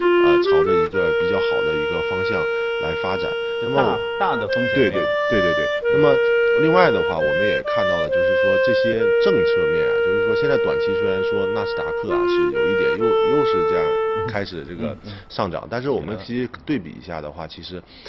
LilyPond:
\new Staff \with { instrumentName = "clarinet" } { \time 4/4 \tempo 4 = 134 f'4 g'8 a'8 ais'2~ | ais'1~ | ais'2 c''4 d''4~ | d''4 ais'2. |
c''4 d''4 c''2 | ais'1~ | ais'2. f'4 | ais'4 a'2. | }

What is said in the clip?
呃朝着一个比较好的一个方向来发展。那么大的风险对对对对对。那么。另外的话，我们也看到了，就是说这些政策面啊，就是说现在短期虽然说纳斯达克啊是有一点又又是这样开始这个上涨，但是我们其实对比一下的话，其实，